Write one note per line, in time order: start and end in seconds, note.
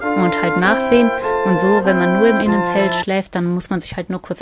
0.00 0.62 D4
0.00 0.63 F4
0.00 0.62 A4
0.00 0.61 F5
0.61 0.91 C4
0.61 1.21 E4
0.61 3.02 C5
0.61 1.21 G5
0.91 1.22 A#3
1.21 1.53 A3
1.21 1.82 F4
1.21 1.83 A5
1.53 1.83 A#3
1.83 2.44 C4
1.83 2.45 E4
1.83 2.45 G5
2.45 3.02 F3
2.45 2.75 F4
2.45 3.02 A5
2.77 3.02 E4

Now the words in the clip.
und halt nachsehen. Und so, wenn man nur im Innenzelt schläft, dann muss man sich halt nur kurz